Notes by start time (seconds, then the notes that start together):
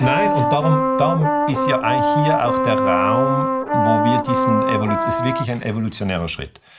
0.00 D4
0.59 C4
1.22 D4
1.53 C4
1.83 D4
2.45 C4
3.66 D4
4.24 C4
4.87 E4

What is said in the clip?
Nein, und darum, darum ist ja eigentlich hier auch der Raum, wo wir diesen Evolution, es ist wirklich ein evolutionärer Schritt,